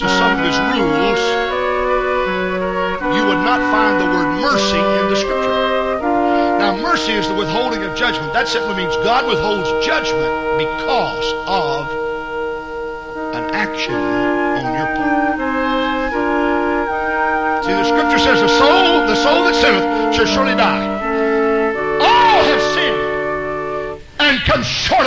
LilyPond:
<<
  \new Staff \with { instrumentName = "flute" } { \time 4/4 \tempo 4 = 80 fis''4 f''4 d''4 cis''4 | b'2 d''4 dis''4 | f''4 g''2.~ | g''1~ |
g''2~ g''8 gis''4 g''8~ | g''8 gis''2 g''4 f''8~ | f''2. e''4~ | e''4 d''2. | }
  \new Staff \with { instrumentName = "oboe" } { \time 4/4 ais'8 b'8 cis''4. b'4 ais'8 | fis'2 b'4 c''4 | ais'1~ | ais'1~ |
ais'1~ | ais'8 c''4 ais'2~ ais'8~ | ais'1 | a'1 | }
  \new Staff \with { instrumentName = "clarinet" } { \time 4/4 cis'4. fis'2~ fis'8 | d'2 g'2 | f'4 dis'2.~ | dis'1~ |
dis'2~ dis'8 f'4 dis'8~ | dis'4. f'4 dis'4 d'8~ | d'1 | cis'4 fis'2. | }
  \new Staff \with { instrumentName = "bassoon" } { \time 4/4 fis8 gis8 ais4 b4 fis4 | b2 g4 c'4 | d'4 dis'2 dis4~ | dis1~ |
dis4. dis'4 d'4 dis'8 | d'8 c'4 d'4 dis'4 ais8~ | ais2~ ais8 a8 g4 | a4 d2. | }
>>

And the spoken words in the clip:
to some of His rules, you would not find the word mercy in the Scripture. Now, mercy is the withholding of judgment. That simply means God withholds judgment because of an action on your part. See, the Scripture says, "The soul, the soul that sinneth, shall surely die." All have sinned and come short